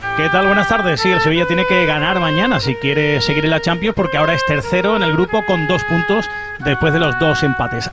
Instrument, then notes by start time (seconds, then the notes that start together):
oboe
0.01 G4
0.97 A4
1.34 B4
1.96 C5
2.62 A#4
3.97 C5
4.63 A#4
5.27 G#4
6.60 F#4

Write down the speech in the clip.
¿Qué tal? Buenas tardes. Sí, el Sevilla tiene que ganar mañana si quiere seguir en la Champions porque ahora es tercero en el grupo con dos puntos después de los dos empates.